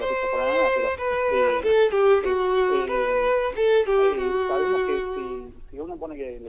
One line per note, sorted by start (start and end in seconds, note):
0.00 0.97 C5
0.98 1.62 B4
1.63 1.91 A4
1.91 2.23 G4
2.24 2.88 F#4
2.88 3.52 B4
3.56 3.86 A4
3.86 4.17 G4
4.17 5.46 F#4